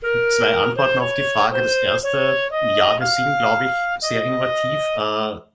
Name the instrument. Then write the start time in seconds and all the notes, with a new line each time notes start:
clarinet
0.02 A#4
0.76 C5
1.00 C#5
1.51 C5
2.02 C#5
2.50 D#5
2.99 F5
4.01 D#5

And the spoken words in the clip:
zwei Antworten auf die Frage. Das erste, ja, wir sind, glaube ich, sehr innovativ, äh,